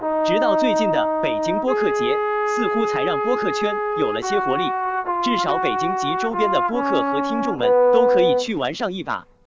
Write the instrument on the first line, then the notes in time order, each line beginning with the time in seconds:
trombone
0.00 D#4
1.67 G#4
4.21 F#4
5.05 F4
5.47 F#4
6.32 F4
6.73 C#4
7.60 B3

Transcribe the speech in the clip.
直到最近的北京播客节，似乎才让播客圈有了些活力。至少北京及周边的播客和听众们都可以去玩上一把。